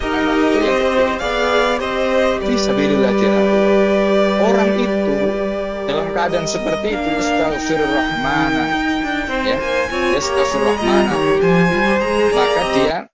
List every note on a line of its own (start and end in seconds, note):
0.00 0.61 D#4
0.00 1.19 G4
0.00 0.61 A#4
0.00 1.18 D#5
0.61 1.21 C4
0.61 1.19 C5
1.18 1.80 B3
1.18 1.78 G#4
1.18 1.79 D5
1.18 1.78 F5
1.78 2.40 C4
1.78 6.88 G4
1.78 2.39 C5
1.78 2.40 D#5
2.41 6.91 G3
2.41 5.70 B4
2.41 6.28 D5
5.70 9.29 A#4
6.28 6.88 D#5
6.89 7.49 A#3
6.89 7.49 D4
6.89 7.50 F5
7.49 8.09 D#4
7.49 9.89 D#4
7.49 9.60 G5
8.10 8.70 D#3
8.71 9.01 D#4
9.02 9.27 D4
9.27 9.57 C4
9.27 9.89 C5
9.59 9.89 A#3
9.59 10.20 G#5
9.89 10.20 C4
9.89 10.19 F4
9.89 10.77 C#5
10.20 10.51 A#3
10.20 10.50 G4
10.20 11.40 A#5
10.50 10.82 G#3
10.50 10.80 G#4
10.77 11.10 G3
10.77 11.08 F4
10.77 11.06 D#5
11.08 11.40 D#3
11.08 11.68 G4
11.08 11.40 C#5
11.41 11.72 F3
11.41 12.31 C5
11.41 12.00 G#5
11.69 12.00 G3
11.69 11.84 F4
11.85 11.99 G4
11.99 12.30 G#3
11.99 12.59 G#4
11.99 12.90 A#5
12.30 12.60 A#3
12.30 12.57 D5
12.57 12.91 C4
12.57 12.90 G4
12.57 12.87 D#5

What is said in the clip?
ke kanan, goyang ke kiri. Fi sabilillah Allah. Orang itu dalam keadaan seperti itu, astaghfirullah ya, yastaghfir rahmana maka dia